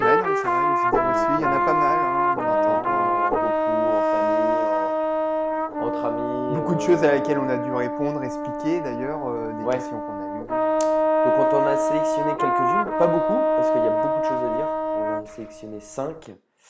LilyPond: \new Staff \with { instrumentName = "trombone" } { \time 4/4 \tempo 4 = 126 a'8 g'8 f'4 e'4 f'4~ | f'4 dis'4 f'4 dis'4~ | dis'1 | d'1~ |
d'1~ | d'2 dis'2~ | dis'2 f'4 dis'4~ | dis'1 | }